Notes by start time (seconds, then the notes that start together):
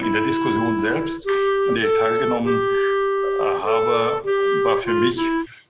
0.00 E4
1.24 G4
1.79 A4
2.43 G4
3.62 A4
4.23 G4
4.83 F4
5.14 E4